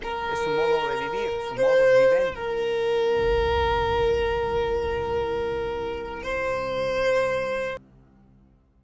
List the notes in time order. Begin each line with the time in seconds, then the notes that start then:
0.02 A#4
1.57 C5
2.34 A#4
6.22 C5